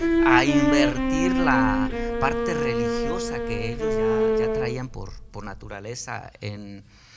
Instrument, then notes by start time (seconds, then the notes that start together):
viola
0.00 E4
0.46 D4
0.94 C4
1.91 A#3
3.79 A3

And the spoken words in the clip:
a invertir la parte religiosa que ellos ya, ya traían por, por naturaleza en,